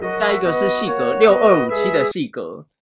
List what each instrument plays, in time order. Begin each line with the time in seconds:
0.00 tuba F#3, trombone F#4, horn A#4, trumpet D#5
0.20 trumpet E5
0.43 tuba B3, horn B4, trumpet D#5
0.85 tuba A#3, horn C#5, trumpet C#5
1.27 tuba B3, horn B4, trumpet D#5
1.49 tuba A#3
1.69 tuba G#3, trombone G#4, trumpet E5